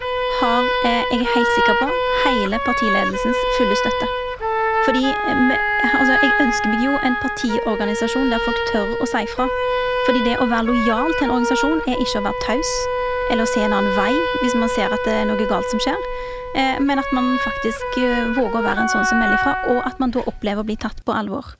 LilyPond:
\new Staff \with { instrumentName = "oboe" } { \time 4/4 \tempo 4 = 96 b'2 ais'4 b'4 | cis''4 b'2 a'4 | gis'1 | ais'2. b'4~ |
b'4 cis''8 b'8 ais'4 b'4~ | b'1~ | b'2. cis''4~ | cis''8 b'4 ais'8 fis'2 | }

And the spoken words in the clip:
har, uh, jeg er helt sikker på, hele partiledelsens fulle støtte. Fordi eh, altså, jeg ønsker meg jo en partiorganisasjon der folk tør å si fra. Fordi det å være lojal til en organisasjon er ikke å være taus eller å se en annen vei hvis man ser at det er noe galt som skjer, eh, men at man faktisk eh, våger å være en sånn som melder fra, og at man da opplever å bli tatt på alvor.